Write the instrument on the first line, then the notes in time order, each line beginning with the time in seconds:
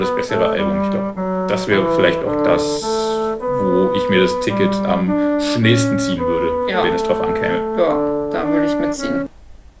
bassoon
0.00 B3
0.29 A3
0.56 G3
1.16 F#3
1.68 E3
2.24 D3
2.80 A3
3.39 B3
4.47 G3
5.06 D4
5.60 C#4
6.16 B3
6.71 A3
7.84 D3
8.41 D4
8.97 C#4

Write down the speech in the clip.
das bessere Album. Ich glaube, das wäre vielleicht auch das, wo ich mir das Ticket am schnellsten ziehen würde, ja. wenn es drauf ankäme. Ja, da würde ich mitziehen.